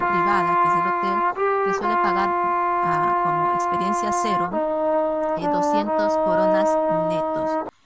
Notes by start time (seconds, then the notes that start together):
0.00 F4
1.35 G4
1.82 F4
4.51 D#4
5.41 D4
5.85 D#4